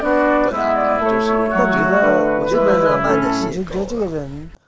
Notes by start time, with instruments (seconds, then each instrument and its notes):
0.00 bassoon B3, clarinet D4, oboe F#4, flute D5
0.50 bassoon G#3, clarinet B3, oboe E4, flute E5
0.75 flute D5
0.99 bassoon A3, clarinet A3, flute C#5
1.49 bassoon F#3, oboe F#4
2.00 bassoon D3, flute B4
2.50 bassoon E3, clarinet G#3, oboe E4
3.02 bassoon A2, clarinet C#4, flute A4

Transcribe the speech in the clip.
对啊，反正就是。但你觉得，我觉得蛮浪漫的邂逅。你觉得这个人